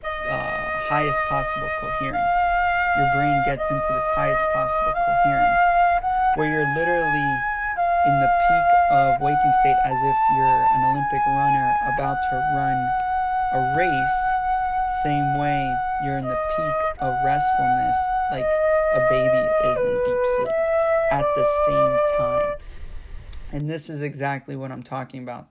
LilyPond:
\new Staff \with { instrumentName = "flute" } { \time 4/4 \tempo 4 = 85 dis''2. f''4~ | f''4 dis''2 f''4~ | f''8 fis''8 gis''2 f''4~ | f''4 fis''4 a''4. gis''8~ |
gis''4 fis''2.~ | fis''2. dis''4 | fis''2 dis''2 | b'4 e''4 d''2 | }